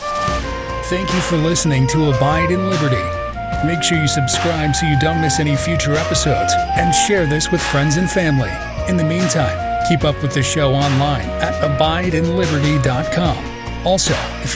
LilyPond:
\new Staff \with { instrumentName = "flute" } { \time 4/4 \tempo 4 = 144 d''4 c''2. | ais'4 c''4 d''2 | f''2. g''4~ | g''4 dis''2 f''4 |
g''4 gis''2.~ | gis''4 dis''2 f''4 | cis''2. dis''4~ | dis''8 cis''8 b'4 cis''4 dis''4 | }